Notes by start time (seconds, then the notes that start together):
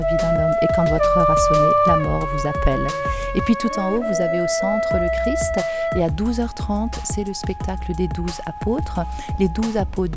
0.00 E5
0.99 D5
1.99 C#5
4.00 E5
5.99 G#5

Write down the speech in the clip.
vie d'un homme. Et quand votre heure a sonné, la mort vous appelle. Et puis tout en haut, vous avez au centre le Christ et à 12h30, c'est le spectacle des 12 apôtres. Les 12 apôtres